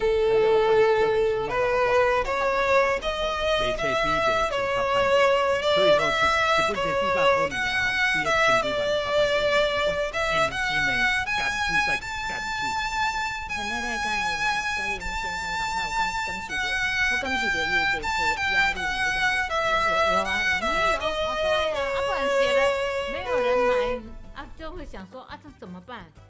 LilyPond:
\new Staff \with { instrumentName = "violin" } { \time 4/4 \tempo 4 = 80 a'2 b'4 cis''4 | dis''4 e''4 cis''4. d''8 | e''4 cis''4 fis''4 e''8 d''8~ | d''4. e''8 fis''4 gis''4 |
a''2 gis''2 | a''2 fis''4 g''4 | a''8 g''8 fis''4 e''4 fis''8 e''8 | dis''4 cis''2 b'4 | }